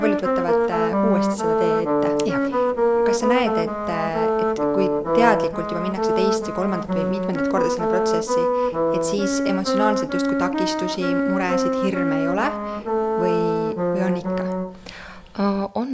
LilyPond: \new Staff \with { instrumentName = "bassoon" } { \time 4/4 \tempo 4 = 131 d'8 c'8 ais8 a8 g4 a4 | d4 cis'8 b8 ais4 b8 a8 | gis4 a4 d4 e4 | gis4 a4 gis4 fis4 |
cis'8 b8 a4 b4 e4 | cis'4 c'4 cis'4 dis'4 | cis'4 c'4 cis'4 gis4 | a2 f4 fis4 | }